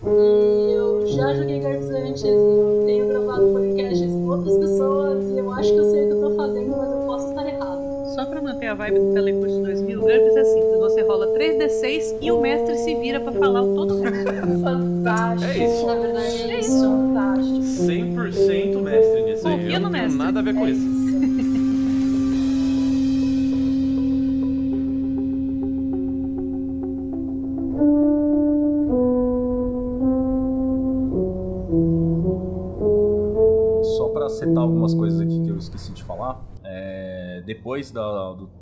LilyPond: \new Staff \with { instrumentName = "tuba" } { \time 4/4 \tempo 4 = 54 gis4 cis4 gis4 g8 f8 | g4 gis4 cis'2 | g4 a2 ais4 | g4 f4 ais4 c'4 |
f8 g8 a8 f8 c'2~ | c'1~ | c'4 d'4 b4 c'4 | fis8 e8 fis8 gis8 a4 e4 | }